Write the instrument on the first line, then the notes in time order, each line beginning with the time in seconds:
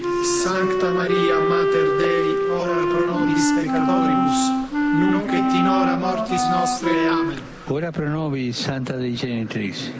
clarinet
0.00 F4
0.51 F#4
1.06 G4
2.61 F4
3.11 D4
3.63 C4
4.70 D4
5.24 C4
6.00 B3
6.13 A3
6.27 B3
6.80 E4